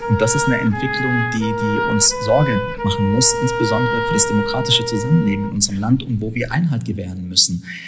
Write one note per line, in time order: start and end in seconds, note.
0.00 0.69 A#4
0.72 1.40 G#4
1.40 2.09 A#4
2.09 2.77 B4
2.77 5.53 A#4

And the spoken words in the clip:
Und das ist eine Entwicklung, die, die uns Sorge machen muss, insbesondere für das demokratische Zusammenleben in unserem Land und wo wir Einhalt gewähren müssen.